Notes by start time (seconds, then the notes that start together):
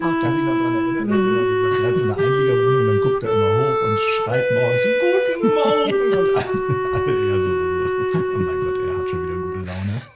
0.00 E4
1.08 F#4
2.14 G4
3.23 A4
4.30 B4
5.39 A4
5.89 G4
6.43 F#4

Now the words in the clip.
Auch Kann das. sich noch daran erinnern, er hat immer gesagt, er hat so eine Einliegerwohnung, dann guckt er immer hoch und schreit morgens, Guten Morgen! Und alle, eher so, oh mein Gott, er hat schon wieder gute Laune.